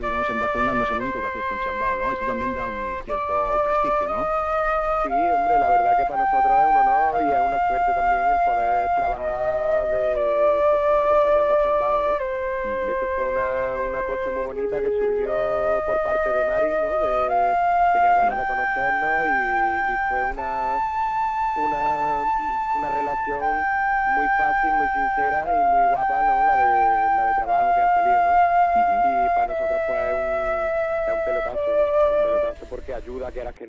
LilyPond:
\new Staff \with { instrumentName = "flute" } { \time 4/4 \tempo 4 = 59 d''4 c''2 d''4 | dis''4 f''4 g''4 f''4~ | f''4 dis''4 d''2 | c''2~ c''16 gis'8. dis''4~ |
dis''4 f''4 g''2 | a''2. g''4~ | g''4 f''8 g''4. f''4~ | f''4 e''2 d''4 | }